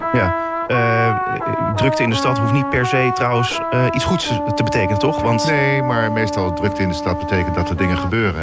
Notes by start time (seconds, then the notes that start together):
0.00 E4
0.72 F#4
1.40 E4
1.75 D#4
2.11 C#4
2.80 F#4
3.53 E4
4.23 D4
7.76 C#4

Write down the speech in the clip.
Ja, uh, drukte in de stad hoeft niet per se trouwens uh, iets goeds te betekenen, toch? Want... Nee, maar meestal drukte in de stad betekent dat er dingen gebeuren.